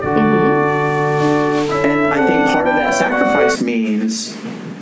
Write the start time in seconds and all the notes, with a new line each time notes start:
0.00 D3 F#4 A4 D5
1.19 D4
1.67 C#4 E4 E5
2.13 C4 D4 F#5
2.61 B3 B4 G5
2.83 E4 C#5
3.09 F#4 D5 F#5
3.35 A3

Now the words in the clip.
Mm-hmm. And I think part of that sacrifice means,